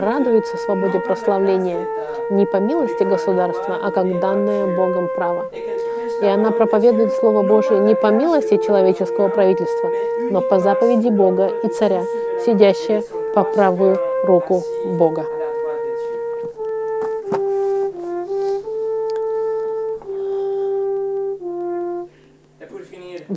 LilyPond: \new Staff \with { instrumentName = "horn" } { \time 4/4 \tempo 4 = 87 ais'2~ ais'8 a'8 ais'4~ | ais'2 c''2 | ais'2 c''2 | a'4 ais'2 c''4 |
ais'2. a'4 | c''4 ais'2. | a'4 g'4 f'8 g'8 a'4~ | a'4 g'2 f'4 | }